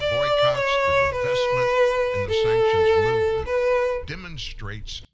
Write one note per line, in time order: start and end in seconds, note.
0.00 0.55 D5
0.55 1.11 C#5
1.11 2.27 B4
2.28 3.44 A4
3.46 4.03 B4